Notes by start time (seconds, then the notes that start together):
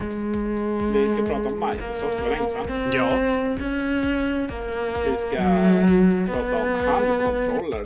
0.00 G#3
1.80 A#3
2.68 C4
3.59 C#4
4.49 A#3
5.37 F#3
6.27 B3